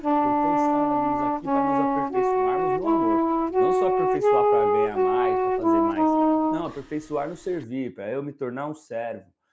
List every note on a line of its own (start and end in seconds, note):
0.00 1.40 D4
1.41 2.10 C#4
2.10 2.79 F#4
2.80 3.49 E4
3.50 4.19 F#4
4.19 4.88 G#4
4.91 5.59 F#4
5.59 5.93 E4
5.93 6.63 D#4